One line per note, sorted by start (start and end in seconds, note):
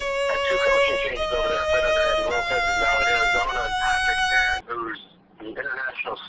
0.00 1.12 C#5
1.15 2.30 D#5
2.30 3.46 F5
3.48 4.60 F#5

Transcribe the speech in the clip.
had two coaching changes over there. I played under Andy Lopez, who's now at Arizona, and Patrick Barron, who's the international